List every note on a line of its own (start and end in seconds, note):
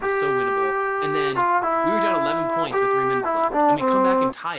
0.01 1.35 G4
1.35 1.62 F4
1.62 2.70 E4
2.72 3.24 G4
3.24 3.51 E4
3.52 3.78 D4
3.78 4.32 C4